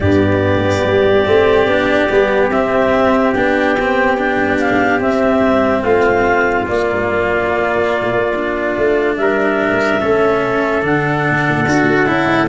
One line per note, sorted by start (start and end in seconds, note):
0.00 0.81 G2
0.00 1.26 B3
0.00 5.83 G4
0.00 2.48 D5
0.83 1.25 G3
1.26 1.66 A3
1.26 1.67 C4
1.66 2.07 B3
1.66 2.09 D4
2.09 2.48 G3
2.09 2.51 B3
2.48 3.32 C4
2.48 3.35 C4
2.48 3.33 E5
3.33 4.99 B3
3.33 3.77 D4
3.33 4.58 G5
3.79 4.17 C4
4.17 4.99 D4
4.58 5.00 F5
4.99 5.82 C4
4.99 6.66 C4
4.99 5.82 E5
5.82 6.66 A3
5.82 9.16 F4
5.82 6.65 F5
6.66 8.32 A#3
6.66 8.76 A#3
6.66 9.16 D5
8.35 10.00 D4
8.77 9.17 A3
9.16 10.01 G3
9.16 10.00 A#4
9.16 10.83 E5
10.00 10.82 A3
10.00 10.81 C#4
10.00 12.47 A4
10.81 11.66 D3
10.81 11.65 D4
10.81 12.47 F#5
11.66 12.07 D4
11.66 12.06 F#4
12.06 12.47 C#4
12.06 12.47 E4